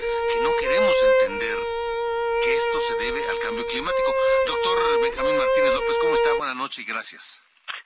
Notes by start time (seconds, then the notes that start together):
0.00 A#4
0.63 C5
1.27 A#4
3.86 C5
4.48 A#4
5.16 C5
5.77 A#4